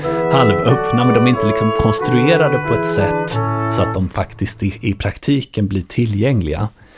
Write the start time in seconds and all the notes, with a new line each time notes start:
0.00 E3 B3 G#4 E5
0.67 F#3 F#4 A4 D5
0.98 G#3 B4
1.32 A3 E4 C#5
1.68 A4
1.98 D3 F#4 B4
2.64 E3 E4 G#4
2.97 D4
3.31 A2 C#4 E4 A4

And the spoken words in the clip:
halvöppna, men de är inte liksom konstruerade på ett sätt så att de faktiskt i, i praktiken blir tillgängliga.